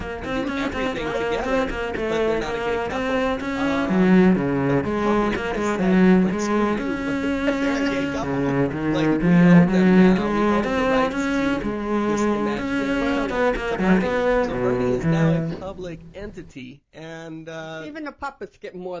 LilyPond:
\new Staff \with { instrumentName = "cello" } { \time 4/4 \tempo 4 = 124 ais8 c'8 cis'8 c'8 ais4 c'8 ais8 | a4 ais4 c'4 cis'4 | fis4 cis4 gis4 ais8 gis8 | fis4 gis4 cis'2~ |
cis'4 cis4 dis4 f4 | fis4 gis4 c'4 cis'4 | gis2 cis'4. b8 | ais8 fis8 b4 b,4 e4 | }